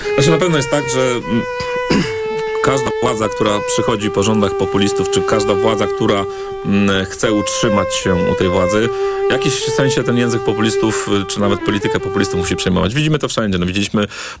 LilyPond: \new Staff \with { instrumentName = "violin" } { \time 4/4 \tempo 4 = 150 gis'4 ais'2 b'4~ | b'4 a'2. | b'2 g'2~ | g'1~ |
g'2 c''2 | b'4 c''4 g'2 | a'4 g'2.~ | g'8 f'8 e'8 a'8 g'2 | }